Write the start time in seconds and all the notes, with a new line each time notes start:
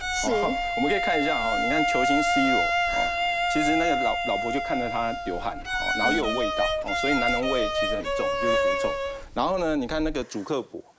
0.00 F#5
0.29 F5
5.64 F#5
6.22 D#5
6.87 F5
7.41 D#5
8.04 C#5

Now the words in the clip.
是，我们可以看一下哈，你看球星 C 罗哦。其实那个老老婆就看着他流汗了，哦，然后又有味道，哦，所以男人味其实很重，就是狐臭。然后呢，你看那个主客博，